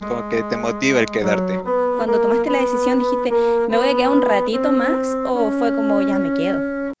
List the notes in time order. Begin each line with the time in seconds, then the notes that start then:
0.00 G#3
1.22 F#3
1.64 B3
2.06 A#3
2.45 B3
3.29 A#3
3.68 B3
4.51 C4
5.33 C#4